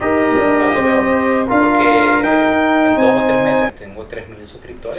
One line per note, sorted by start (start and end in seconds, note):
0.00 0.37 D#4
0.00 1.46 G4
0.00 0.74 A#4
0.00 1.47 D#5
0.38 0.75 D4
0.74 1.49 C4
0.74 1.47 C5
1.47 2.23 D4
1.47 2.22 F4
1.47 2.95 A#4
1.47 2.23 F5
2.23 2.96 D#4
2.23 3.70 D#4
2.23 2.97 G5
2.95 3.70 C4
2.95 3.69 C5
2.95 3.70 G#5